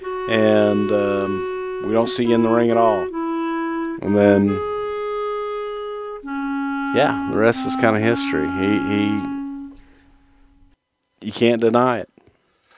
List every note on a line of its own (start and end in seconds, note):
0.00 2.21 F#4
2.22 2.66 E4
2.66 3.10 F#4
3.10 3.98 E4
4.02 4.44 D#4
4.44 6.21 G#4
6.22 7.51 C#4
7.51 7.95 C4
7.97 9.73 C#4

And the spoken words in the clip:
and um, we don't see you in the ring at all. And then, yeah, the rest is kind of history. He he, you can't deny it.